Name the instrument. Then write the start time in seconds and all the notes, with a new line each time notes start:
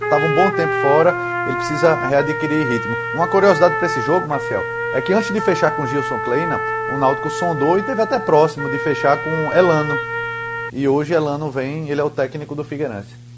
trumpet
0.00 G#4
0.52 G4
1.07 F4
2.16 A#4
3.20 A4
4.31 A#4
5.37 A4
8.57 A#4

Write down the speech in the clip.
Tava um bom tempo fora, ele precisa readquirir ritmo. Uma curiosidade para esse jogo, Marcel, é que antes de fechar com Gilson Kleina, o Náutico sondou e teve até próximo de fechar com Elano. E hoje Elano vem, ele é o técnico do Figueirense.